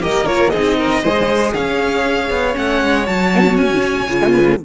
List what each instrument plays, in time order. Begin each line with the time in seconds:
0.00 cello A#3, viola G4, violin A#4 D#5
0.25 viola F4, violin C#5
0.50 cello C4, viola D#4, violin G#4 D#5
0.78 violin A#4
1.01 cello G#3, viola G#4, violin C5
1.54 cello C#4, violin C#5 F5
2.29 cello B3
2.53 cello A3, viola C#4, violin F#5
2.82 cello G#3
3.06 cello F#3, viola F#4, violin A5
3.57 cello C#4, violin G#5
4.09 cello C#3, viola F4
4.31 violin B4